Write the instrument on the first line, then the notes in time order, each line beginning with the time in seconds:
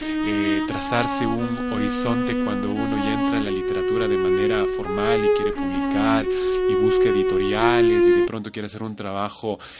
viola
0.01 D#4
0.69 C#4
1.38 B3
2.75 C#4
3.45 F#4
4.84 G#4
5.55 C#4
6.21 F#4
7.59 F4